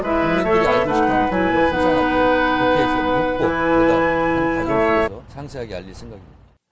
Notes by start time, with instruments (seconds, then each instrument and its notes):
0.00 bassoon G#3, clarinet E4, oboe B4, flute E5
0.43 bassoon A3, clarinet A4, oboe C#5
0.64 bassoon B3
0.86 bassoon A3, clarinet D#4, oboe B4, flute F#5
1.07 bassoon G#3
1.29 bassoon F#3, clarinet E4, flute G#5
1.54 bassoon E3
1.69 bassoon B3, clarinet D#4, flute F#5
3.38 bassoon E3, clarinet E4, flute G#5
4.65 bassoon A3, oboe C#5, flute E5